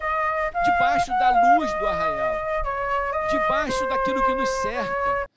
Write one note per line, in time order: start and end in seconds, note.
0.00 0.52 D#5
0.53 1.06 F5
1.08 1.34 F#5
1.34 1.58 F5
1.58 2.63 D#5
2.63 3.12 C#5
3.12 3.64 D#5
3.67 4.72 C5
4.73 5.26 C#5